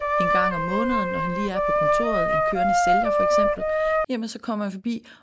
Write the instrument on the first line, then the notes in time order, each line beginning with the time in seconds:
flute
0.00 D5
0.50 C5
1.53 D5
2.02 D#5
2.53 F5
3.04 D5
3.58 D#5